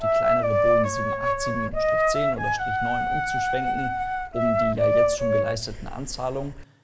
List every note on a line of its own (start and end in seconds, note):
0.00 0.42 E5
0.42 0.83 D5
0.83 1.70 C#5
1.73 2.13 D#5
2.13 2.35 E5
2.37 2.57 G#5
2.57 4.31 F#5
4.32 4.75 E5
4.77 5.17 D5
5.17 5.61 C#5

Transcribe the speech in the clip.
die kleinere Boeing 787-10 oder 9 umzuschwenken, um die ja jetzt schon geleisteten Anzahlungen